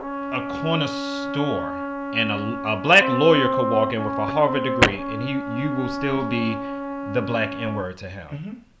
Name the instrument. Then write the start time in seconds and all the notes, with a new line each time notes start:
trombone
0.00 C#4
2.96 C4
3.94 C#4
4.43 C4
4.93 C#4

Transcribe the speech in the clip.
a corner store and a, a black lawyer could walk in with a Harvard degree and he you will still be the black N word to him Mhm.